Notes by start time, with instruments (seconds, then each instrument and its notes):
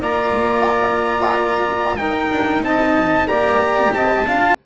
0.00 double bass A#3, cello F4, saxophone D5, trumpet A#5
1.96 double bass D#4, cello D#4, saxophone A#4, trumpet G5
2.31 double bass D4
2.62 double bass C4, saxophone D#5, trumpet A5
3.27 double bass A#3, cello G4, saxophone D5, trumpet A#5
3.93 double bass C4, saxophone D#5, trumpet A5
4.26 double bass D4, cello F4, saxophone F5